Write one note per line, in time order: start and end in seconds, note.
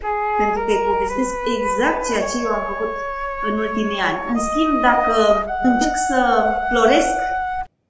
0.02 0.56 G#4
0.56 1.09 A#4
1.09 2.18 B4
2.19 4.34 C#5
4.34 5.43 D#5
5.46 7.64 F#5